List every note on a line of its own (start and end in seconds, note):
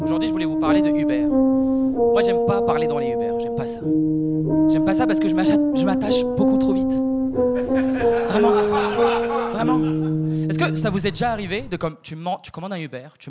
0.00 0.64 D#4
0.66 1.29 D4
1.29 1.93 C4
1.95 3.81 A#3
3.81 4.45 D#3
4.48 5.44 D#4
5.44 5.72 D4
5.72 6.04 C4
6.07 6.37 B3
6.37 7.33 C4
7.35 7.67 B3
7.68 8.00 C4
8.00 8.32 A#3
8.32 8.94 G#3
8.94 9.58 A#3
9.59 10.86 D#3